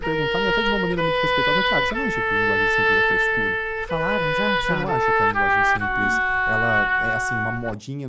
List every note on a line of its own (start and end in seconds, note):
0.01 0.97 A#4
0.97 1.93 B4
1.93 3.87 A4
3.89 4.86 B4
4.87 5.34 A4
5.34 5.78 G4
5.78 7.72 F#4